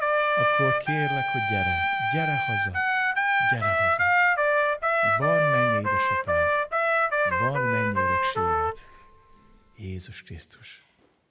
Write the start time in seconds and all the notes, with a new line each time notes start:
0.00 D5
0.85 G5
2.73 F#5
3.15 G5
3.60 E5
3.98 F5
4.36 D5
4.81 E5
5.21 D5
5.84 C5
6.27 D5
6.71 E5
7.10 D5
7.31 C5
7.54 B4
7.94 C5
8.35 A4